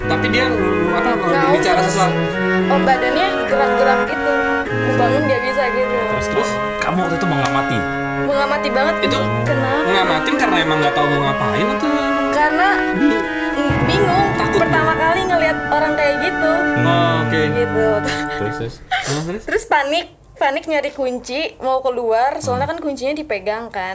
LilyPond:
<<
  \new Staff \with { instrumentName = "clarinet" } { \time 4/4 \tempo 4 = 103 b'2. cis''4~ | cis''4 dis''4 f''4 fis''4 | gis''2 dis''2 | f''2~ f''16 dis''4.~ dis''16~ |
dis''16 cis''4 c''4 cis''4 dis''8.~ | dis''16 e''4 fis''4 gis''4.~ gis''16~ | gis''16 a''2 fis''4.~ fis''16~ | fis''1 | }
  \new Staff \with { instrumentName = "trumpet" } { \time 4/4 fis'4 gis'8 ais'8 b'2 | ais'8 gis'8 fis'4 gis'4 ais'4 | gis'4 c''2. | cis''2~ cis''16 c''4.~ c''16~ |
c''16 ais'4. a'8 ais'8 cis''4 c''16~ | c''16 cis''4 b'2 cis''8.~ | cis''2~ cis''16 a'4.~ a'16~ | a'1 | }
  \new Staff \with { instrumentName = "cello" } { \time 4/4 dis'4. e'8 fis'4 gis'4 | fis'8 e'8 dis'8 cis'8 b4 cis'4 | dis'4 gis'2.~ | gis'1~ |
gis'16 f'4 dis'4 f'4 gis'8.~ | gis'4~ gis'16 fis'4 e'4.~ e'16~ | e'2~ e'16 d'4.~ d'16~ | d'1 | }
  \new Staff \with { instrumentName = "cello" } { \time 4/4 b8 ais8 gis4 dis4 e4 | fis4 b8 ais8 gis4 ais4 | c'4 gis2. | cis'4~ cis'16 cis4 gis4.~ gis16~ |
gis16 ais4 c'4 ais4 gis8.~ | gis16 cis'4 dis'4 e'8 dis'8 cis'8 b16~ | b16 a2 d'4.~ d'16~ | d'2 d2 | }
>>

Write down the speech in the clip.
tapi dia apa Ngaum berbicara terus, sesuatu Oh, badannya gerak-gerak gitu. Mau bangun nggak bisa gitu. Terus terus kamu waktu itu mengamati. Mengamati banget Itu- ini kenapa? ngamatin karena emang nggak tahu mau ngapain atau emang Karena bi mm, bingung Takut pertama kali ngelihat orang kayak gitu. Oh, oke. Gitu. Terus terus. Terus Terus panik, panik nyari kunci mau keluar, soalnya kan kuncinya dipegang kan.